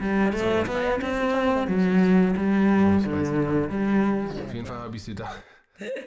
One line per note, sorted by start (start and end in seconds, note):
0.00 0.32 G3
0.32 0.66 A3
0.66 1.00 B3
1.01 1.67 C4
1.67 2.34 F#3
2.36 3.03 G3
3.04 3.69 D3
3.69 4.36 G3